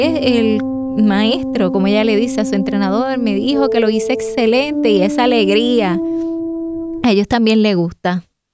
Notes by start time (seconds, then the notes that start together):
0.00 C4
3.50 A3
4.67 D4
5.84 E4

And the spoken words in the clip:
el maestro, como ella le dice a su entrenador, me dijo que lo hice excelente y esa alegría a ellos también les gusta.